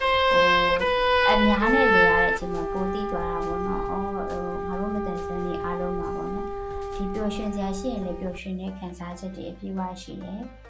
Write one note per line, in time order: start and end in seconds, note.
0.00 0.79 C5
0.79 1.59 B4
1.60 2.40 A4
2.40 8.38 G4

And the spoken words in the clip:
ဟိုအများနဲ့လေရတဲ့အချိန်မှာပိုတိသွားတာပေါ့နော်။အော်ဟိုငါတို့မတန်ဆန်းနေအားလုံးမှာပေါ့နော်။ဒီပျော်ရွှင်စရာရှိရင်လည်းပျော်ရွှင်တဲ့ခံစားချက်တွေအပြည့်အဝရှိတယ်။